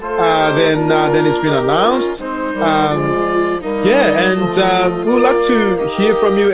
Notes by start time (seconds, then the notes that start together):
0.00 A3 F4 A4 C5
0.37 D#4 G4
0.71 A#3 D4 F4 A#4
1.44 D#3 D#4 G4
1.81 C#4 F4
2.18 G#3 C4 D#4 C5
2.53 G3 A#3
2.89 F3 G#3 F4 D5
3.60 G3 A#3 D#4 D#5
4.32 F3 A3 F4
5.05 A#3 D5
5.75 D#3 G4 D#5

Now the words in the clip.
uh, than than it's been announced? Um, yeah, and we would like to hear from you.